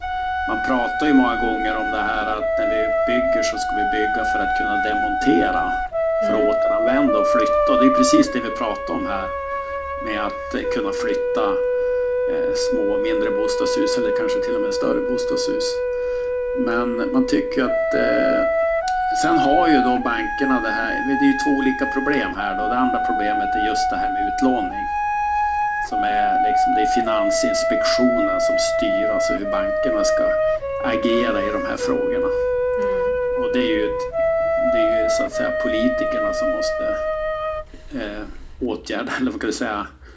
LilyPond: \new Staff \with { instrumentName = "flute" } { \time 4/4 \tempo 4 = 51 fis''2 e''4 fis''4~ | fis''4 e''4 d''4 cis''4~ | cis''4 b'2.~ | b'2. e''4 |
fis''4 gis''2 fis''4~ | fis''4 gis''4 fis''4 e''4~ | e''4 dis''4 cis''4 b'4~ | b'4 e''4 dis''2 | }